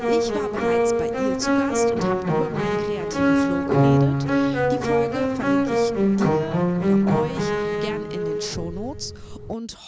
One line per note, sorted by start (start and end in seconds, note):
0.00 0.28 A#3
0.28 0.56 G#3
0.59 1.13 A#3
1.13 1.41 C4
1.42 1.70 C#4
1.70 1.98 A#3
1.99 2.28 F#3
2.28 2.56 D#3
2.57 3.13 G#3
3.13 3.69 C#4
3.72 4.26 C#3
4.26 4.53 C#4
4.53 4.82 B3
4.83 5.11 A#3
5.11 5.40 C4
5.41 5.67 C#4
5.67 5.94 A#3
5.94 6.23 G3
6.24 6.52 D#3
6.52 6.80 F3
6.81 7.09 G3
7.09 7.37 D#3
7.37 8.50 G#3